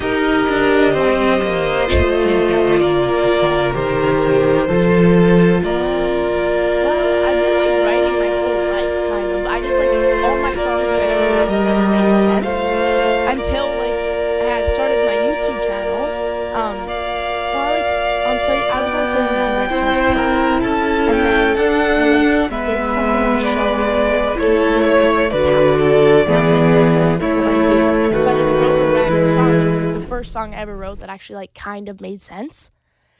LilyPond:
<<
  \new Staff \with { instrumentName = "violin" } { \time 4/4 \tempo 4 = 64 dis''2. d''4 | c''2 d''2~ | d''2~ d''16 c''4 d''8.~ | d''16 dis''4 f''4 d''4.~ d''16~ |
d''2 f''2 | g''2 a''8 g''8 fis''4 | e''4 d''4 cis''4 d''4~ | d''4 cis''4 b'2 | }
  \new Staff \with { instrumentName = "violin" } { \time 4/4 ais'4 c''2 ais'4~ | ais'4 a'4 ais'2~ | ais'2~ ais'16 c''4 ais'8.~ | ais'4~ ais'16 c''4 ais'4.~ ais'16~ |
ais'2 d''2~ | d''4 c''8 ais'8 a'2 | b'2 a'8 cis''8 b'8 a'8 | gis'4 e'4 fis'4 e'4 | }
  \new Staff \with { instrumentName = "viola" } { \time 4/4 g'2 f'2 | g'4 f'2.~ | f'1~ | f'16 g'4 f'2~ f'8.~ |
f'1~ | f'4 e'2 d'4 | b2 e'4 fis'4 | b4 a2 gis4 | }
  \new Staff \with { instrumentName = "cello" } { \time 4/4 dis'8 d'8 c'8 ais8 a4 ais4 | dis4 f4 ais2~ | ais2~ ais16 a4 ais8 a16~ | a16 g4 a4 ais4.~ ais16~ |
ais1 | b4 c'4 cis'4 d'4 | gis2 a4 d4 | e4 a4 dis4 e4 | }
>>